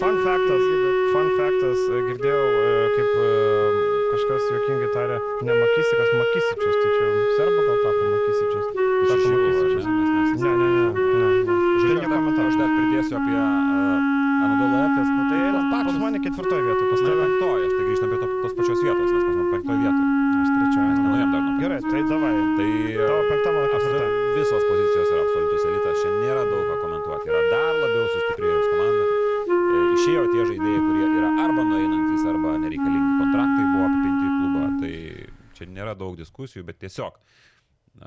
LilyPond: \new Staff \with { instrumentName = "clarinet" } { \time 4/4 \tempo 4 = 55 fis'2 gis'2~ | gis'4 ais'4 gis'2 | fis'4 dis'8 f'8 fis'8 f'8 dis'4 | cis'2. fis'4~ |
fis'4 f'4 cis'2 | dis'4 gis'2.~ | gis'4 ais'4 gis'4 f'4 | dis'2 cis'2 | }